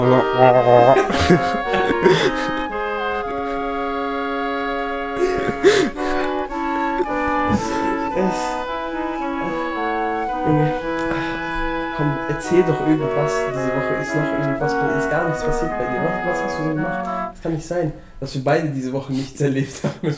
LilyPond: <<
  \new Staff \with { instrumentName = "flute" } { \time 4/4 \tempo 4 = 111 dis''2 f''4 fis''8 ais''8 | gis''4. fis''8 f''2~ | f''2. fis''8 gis''8 | a''4 gis''4 a''2 |
gis''2 fis''2 | gis''2. fis''4 | e''4 dis''4 e''4 fis''8 e''8 | dis''2 cis''2 | }
  \new Staff \with { instrumentName = "oboe" } { \time 4/4 ais'4 c''4 cis''2 | dis''4 c''4 cis''2~ | cis''2. b'4 | cis''4 d''4 a'4 b'4~ |
b'4 cis''2 b'4~ | b'1 | cis''4 gis'2 fis'4~ | fis'4 gis'2 fis'8 e'8 | }
  \new Staff \with { instrumentName = "clarinet" } { \time 4/4 g'4 gis'2 fis'8 f'8 | dis'4 gis'2.~ | gis'2. fis'4 | e'4 d'4 e'4 b4 |
e'2. dis'4 | e'2. fis'4~ | fis'2 e'4 cis'4 | b2. ais4 | }
  \new Staff \with { instrumentName = "bassoon" } { \time 4/4 dis4 gis4 cis'8 c'8 ais4 | c'4 gis4 cis'2~ | cis'2. d'4 | cis'4 b4 cis'4 dis'4 |
e'8 dis'8 cis'8 b8 a4 b4 | e2 e'4 dis'4 | ais4 c'4 cis'4 ais4 | b8 ais8 gis8 fis8 e4 fis4 | }
>>